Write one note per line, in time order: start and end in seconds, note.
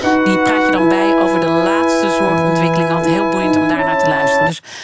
0.00 0.77 D#4
0.00 0.76 F#4
0.00 3.75 B4
0.00 0.76 F#5
0.76 4.50 E4
0.76 2.24 E4
0.76 3.76 G#5
2.24 2.99 E3
3.02 3.39 E4
3.39 3.72 D#4
3.72 4.47 C#4
3.72 4.50 C#5
3.72 4.50 A5